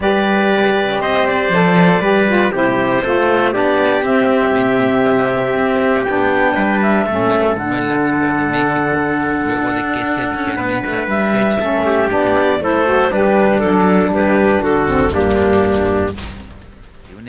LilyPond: <<
  \new Staff \with { instrumentName = "clarinet" } { \time 4/4 \tempo 4 = 119 d''2 dis''8 d''4.~ | d''4 c''2 d''4 | e''1 | g''4. e''4. fis''4~ |
fis''1~ | fis''2 e''2 | d''4 c''4 b'4 a'4 | b'4 a'4 g'2 | }
  \new Staff \with { instrumentName = "trumpet" } { \time 4/4 b'2 c''2 | b'4 g'4 a'4 g'4~ | g'1~ | g'4 b'4 a'2~ |
a'1~ | a'4 b'2 a'8 g'8~ | g'4 a'4 d'2 | g'4 fis'4 d'2 | }
  \new Staff \with { instrumentName = "saxophone" } { \time 4/4 g'2. a'4 | g'8 f'8 e'4 f'4 d'4 | c'1 | d'2 cis'4 d'4~ |
d'1~ | d'2. cis'4 | d'4 e'8 fis'8 g'4 d'4~ | d'4. c'8 ais2 | }
  \new Staff \with { instrumentName = "cello" } { \time 4/4 g2 c'4 f4 | g4 c4 a4 b4 | c'4 c2 c'4 | b4 g4 a4 d4~ |
d2. d'4~ | d'8 cis'8 b8 a8 g4 a4 | b4 a4 g4 fis4 | g4 d4 g,2 | }
>>